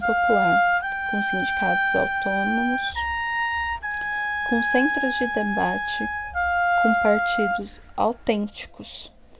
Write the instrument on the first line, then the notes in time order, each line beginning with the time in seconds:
clarinet
0.00 F5
0.81 G5
2.94 A#5
3.81 G#5
6.33 F5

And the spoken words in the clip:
popular, com sindicatos autônomos, com centros de debate, com partidos autênticos,